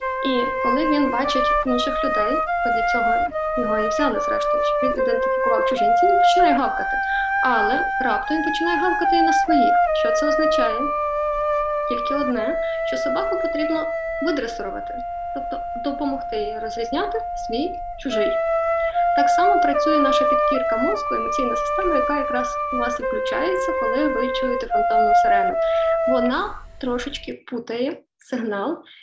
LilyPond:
\new Staff \with { instrumentName = "flute" } { \time 4/4 \tempo 4 = 73 c''4. d''8 dis''4 f''4 | dis''4 d''4 c''4 f''4 | g''2 gis''4 g''8 f''8 | dis''4 d''2 e''4~ |
e''4. f''2~ f''8~ | f''2 e''4 f''4 | d''4 e''8 d''2~ d''8 | c''2 f''4 e''4 | }